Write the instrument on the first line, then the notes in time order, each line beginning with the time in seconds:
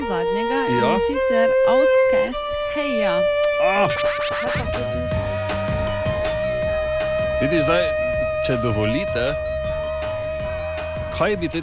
violin
0.00 A#4
1.13 C5
2.31 D5
4.63 D#5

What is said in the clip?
zadnjega Ja. in sicer Outcast Heja. Ah, vidiš, zdaj, če dovolite. Kaj bi te